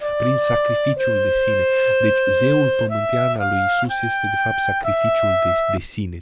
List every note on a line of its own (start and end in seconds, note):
0.00 0.96 D5
0.96 2.89 C5
2.89 3.37 E5
3.37 3.86 F5
3.88 4.83 G5
4.83 5.78 E5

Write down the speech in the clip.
prin sacrificiul de sine. Deci zeul pământean al lui Isus este de fapt sacrificiul de, de sine.